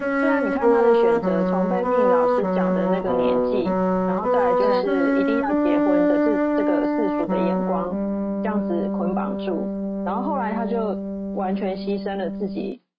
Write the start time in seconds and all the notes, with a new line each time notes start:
0.00 C#4
0.60 A#3
1.21 F#3
1.82 B3
2.42 F#3
3.04 B2
3.64 F#3
4.21 B3
4.85 C#4
5.47 D4
7.27 F#3
7.87 G3